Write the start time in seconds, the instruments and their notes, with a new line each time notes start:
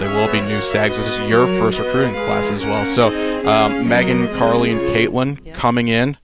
0.00 cello C#4, viola G#4, violin C#5 E5
0.24 cello B3
0.44 cello A#3, viola F#4, violin F#5
0.69 violin E5
0.87 cello B3, violin B4 D#5
1.29 cello F#3, violin A#4 C#5
1.70 cello B3, violin B4 D#5
2.12 cello G#3, viola G#4, violin F5
2.56 cello A#3, viola C#4, violin A#4 F#5
2.98 cello C4, viola D#4, violin G#4 D#5
3.38 viola C#4, violin F5
3.45 cello C#4
3.84 cello F#3, violin A#4 D#5
4.07 viola C4
4.17 viola A#3
4.26 cello G#3, viola C4, violin G#4
4.68 cello C#3, viola F4, violin C#5